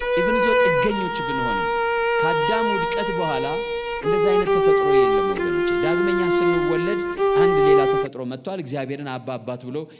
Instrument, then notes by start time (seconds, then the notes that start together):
violin
0.00 B4
0.89 A#4
4.03 G#4
4.46 G4
5.37 F4
7.16 G4